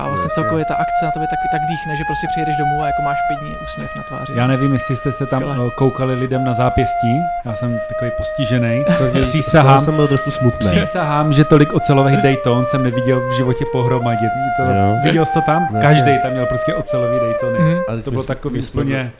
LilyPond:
\new Staff \with { instrumentName = "flute" } { \time 4/4 \tempo 4 = 107 cis''8 dis''8 f''4 fis''4 gis''4 | fis''4 f''4 dis''2~ | dis''2.~ dis''16 f''8.~ | f''4~ f''16 dis''2 d''8.~ |
d''16 dis''2.~ dis''8.~ | dis''4 f''4 d''4 c''4 | ais'4 f''2 g''4 | f''4 dis''4 d''4 c''4 | }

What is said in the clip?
a vlastně celkově ta akce na tobě tak, tak dýchne, že prostě přijedeš domů a jako máš pět dní úsměv na tváři. Já nevím, jestli jste se tam Skvěle. eh, koukali lidem na zápěstí, já jsem takový postižený. Přísahám. jsem byl trošku smutný. Přísahám, že tolik ocelových Dayton jsem neviděl v životě pohromadě. To, Jo. viděl jsi to tam? Každý tam měl prostě ocelový Daytony. Mhm. Ale teď To bylo jsme- takový my jsme, úplně-